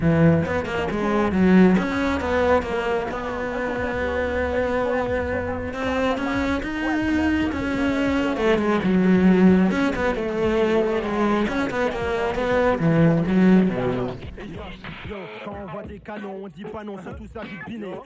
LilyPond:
\new Staff \with { instrumentName = "cello" } { \time 4/4 \tempo 4 = 136 e4 b8 ais8 gis4 fis4 | cis'4 b4 ais4 b4~ | b1~ | b4 c'4 cis'4 dis'4~ |
dis'4 cis'2 a8 gis8 | fis2 cis'8 b8 a4~ | a4 gis4 cis'8 b8 ais4 | b4 e4 fis4 b,4 | }